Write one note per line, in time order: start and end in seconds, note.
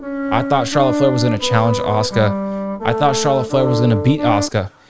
0.00 0.69 C#4
0.71 1.39 D4
1.39 2.08 B3
2.10 2.79 G3
2.79 3.48 A3
3.48 4.16 D3
4.16 4.49 D4